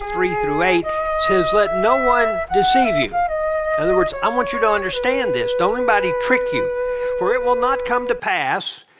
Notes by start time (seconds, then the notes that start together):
0.00 G#4
0.82 D#5
1.64 E5
2.48 F#5
2.84 E5
3.12 F5
3.28 D#5
4.11 C#5
4.92 B4